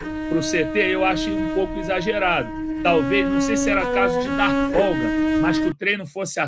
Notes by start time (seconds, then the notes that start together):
0.03 D#4
2.85 C#4
3.80 B3
4.26 C#4
4.80 D#4